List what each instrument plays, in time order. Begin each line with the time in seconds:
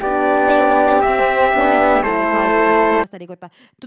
0.00 cello B3, horn D4, flute G4, trumpet D5
1.01 cello C4, horn C4, trumpet E5
1.53 cello B3, horn D4
2.02 cello A3, horn E4, flute A4, trumpet C5